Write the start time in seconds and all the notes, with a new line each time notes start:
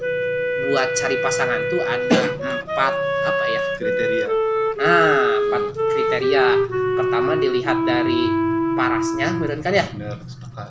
0.00 B4
2.39 C#5
2.67 D#5
2.84 C#5
3.81 B4
4.27 A4
4.75 G#4
5.74 A4
6.19 G4
6.68 F#4
7.63 E4